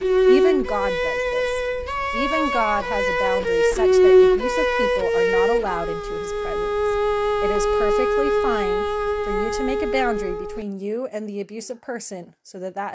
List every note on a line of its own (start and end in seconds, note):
0.01 0.63 F#4
0.64 1.86 B4
1.86 2.80 C#5
2.80 3.43 B4
3.44 3.75 A#4
3.76 4.38 F#4
4.39 5.00 B4
5.00 5.62 A#4
5.66 10.62 G#4